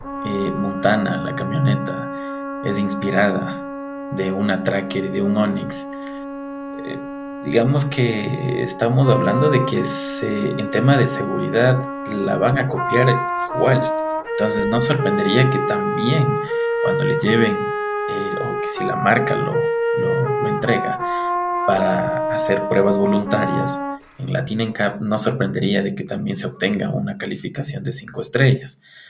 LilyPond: \new Staff \with { instrumentName = "trombone" } { \time 4/4 \tempo 4 = 80 cis'1~ | cis'1~ | cis'1 | c'4 cis'2.~ |
cis'4 f'4 dis'4 ais'4 | gis'2 ais'4 gis'4~ | gis'4 fis'8 gis'8 ais'4 gis'8 fis'8 | f'4 dis'2 cis'4 | }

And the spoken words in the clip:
eh, Montana, la camioneta, es inspirada de una Tracker y de un Onix, eh, digamos que estamos hablando de que se, en tema de seguridad la van a copiar igual. Entonces no sorprendería que también cuando le lleven eh, o que si la marca lo, lo, entrega para hacer pruebas voluntarias en Latin Cap, no sorprendería de que también se obtenga una calificación de 5 estrellas,